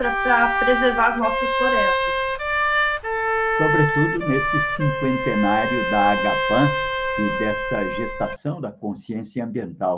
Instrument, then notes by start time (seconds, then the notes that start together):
oboe
0.01 G4
1.22 C5
2.38 D5
3.03 A4
4.19 D5
4.79 C5